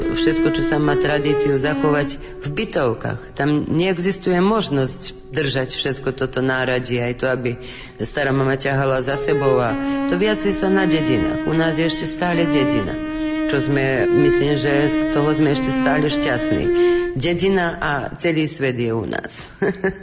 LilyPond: \new Staff \with { instrumentName = "viola" } { \time 4/4 \tempo 4 = 112 e'4. fis'8 gis'4 cis'4 | fis'1~ | fis'1~ | fis'1~ |
fis'4 gis'4 cis'4 dis'4~ | dis'2. d'4 | dis'2 f'4 dis'4~ | dis'4 c'4 d'8 dis'8 f'4 | }